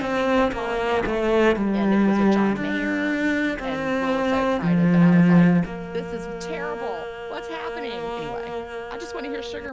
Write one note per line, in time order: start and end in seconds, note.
0.00 0.51 C4
0.52 1.03 A#3
1.06 1.56 A3
1.56 2.56 G3
2.56 3.58 D4
3.59 4.60 C4
4.61 5.63 F3
5.65 9.69 A#3